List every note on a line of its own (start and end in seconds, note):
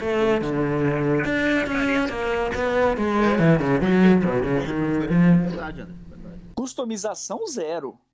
0.00 0.41 A3
0.41 1.24 D3
1.24 1.66 D4
1.66 2.09 C#4
2.09 2.51 A#3
2.54 2.97 B3
2.97 3.39 G#3
3.39 3.59 E3
3.59 3.80 C#3
3.80 4.23 F#3
4.24 4.43 B2
4.43 4.64 C#3
4.65 5.08 D#3
5.09 5.51 F3